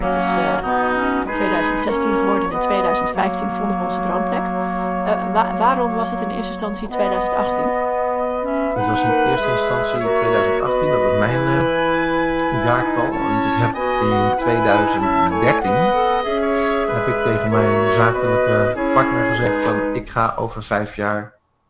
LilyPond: <<
  \new Staff \with { instrumentName = "flute" } { \time 4/4 \tempo 4 = 96 fis'2 b'4 cis''4 | dis''4 cis''2.~ | cis''2. dis''4~ | dis''4. e''8 fis''4 e''4~ |
e''4 dis''4 gis''2~ | gis''4 a''4 gis''8 fis''8 gis''4 | a''8 gis''8 fis''4 e''2~ | e''4 dis''4 cis''4 b'4 | }
  \new Staff \with { instrumentName = "oboe" } { \time 4/4 cis'4 dis'4 gis'4 fis'4~ | fis'1~ | fis'1~ | fis'2 b'2 |
cis''4 b'2.~ | b'4 cis''4 dis''4 b'4 | e''8 cis''8 dis''4~ dis''16 cis''8. b'4 | cis''4 b'4 gis'2 | }
  \new Staff \with { instrumentName = "clarinet" } { \time 4/4 ais4 b8 cis'8 dis'4 cis'4 | b4 ais2.~ | ais2. b4~ | b4. cis'8 dis'4 gis'4 |
fis'2 e'2~ | e'2 fis'4 e'4~ | e'4 b'8 a'8 gis'2 | fis'2 e'4 dis'4 | }
  \new Staff \with { instrumentName = "bassoon" } { \time 4/4 fis4 b,4 gis4 ais4 | b4 fis2.~ | fis2. b4~ | b2~ b8 ais8 gis4 |
ais4 b4 e2 | e'8 dis'8 cis'4 b4 e'8 dis'8 | cis'8 a8 b4 cis'4 gis4 | ais4 b4 cis'4 gis4 | }
>>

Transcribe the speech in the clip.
het is eh, 2016 geworden en in 2015 vonden we onze droomplek. Eh, wa- waarom was het in eerste instantie 2018? het was in eerste instantie 2018, dat was mijn eh, jaartal. Want ik heb in 2013 heb ik tegen mijn zakelijke partner gezegd van ik ga over vijf jaar